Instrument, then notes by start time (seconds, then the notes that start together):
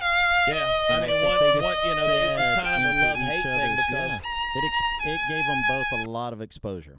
violin
0.00 F5
0.52 D#5
1.07 D5
1.59 D#5
2.37 F5
2.64 G5
3.14 G#5
4.23 A#5
4.99 G#5